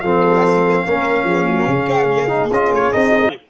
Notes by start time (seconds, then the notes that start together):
0.00 F3 C4 A4 F5
0.84 A#3 C#4 A#4
1.23 F3 G#4
1.48 F#4
1.67 C#3 G#4
2.28 D#4
2.51 C#4 F4 D#5
2.74 C#5
2.92 C4 D#4 D#5